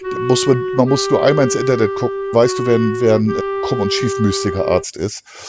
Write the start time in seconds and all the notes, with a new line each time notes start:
0.00 F#4
0.83 G4
2.39 F#4
3.25 G4